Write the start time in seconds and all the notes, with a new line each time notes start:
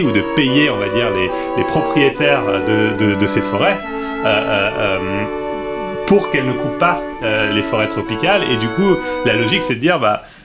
0.00 C#3 E4 A#4 C#5
0.44 B2 F#4 B4 D5
0.86 B3
1.27 E4 G4 C#5
1.70 A#3
2.12 B3 D4 F#4 B4
2.58 A3
2.95 G3 B4 E5
3.80 A3 C#4 A4
4.68 D3 F#4 D5
6.34 D4
7.18 C#4 E4 E5
8.05 A3 C#5 F#5
8.86 B3 D#4 B4